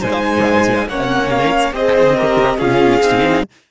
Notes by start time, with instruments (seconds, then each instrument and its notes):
0.00 cello G#3, viola D#4, violin C5 G#5
0.87 cello A#3, viola C#4, violin C#5 F#5
1.30 violin F5
1.72 cello C4, viola G#4, violin C5 D#5
2.16 viola G4, violin A#4
2.57 cello C#4, viola F4, violin G#4 F5
3.01 cello C4, viola D#4